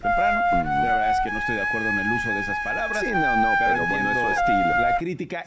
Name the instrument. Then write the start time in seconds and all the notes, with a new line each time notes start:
flute
0.02 F5
0.63 F#5
1.26 G#5
3.13 G5
3.74 G#5
4.36 F5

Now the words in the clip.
temprano. Yo la verdad es que no estoy de acuerdo en el uso de esas palabras. Sí, no, no, pero, bueno, es su estilo. La crítica